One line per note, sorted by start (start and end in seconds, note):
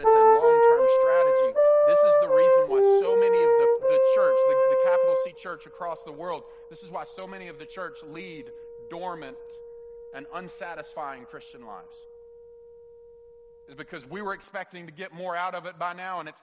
0.03 0.40 A4
0.40 0.76 A#4
0.76 1.52 C5
1.54 2.28 D5
2.28 2.66 C5
2.68 3.04 G4
3.04 3.80 A#4
3.81 5.32 C5
5.32 14.43 A#4